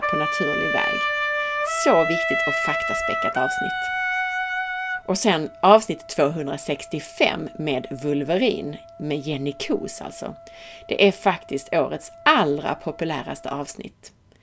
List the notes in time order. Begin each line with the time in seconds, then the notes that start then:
0.02 D5
1.66 E5
3.34 F#5
5.00 E5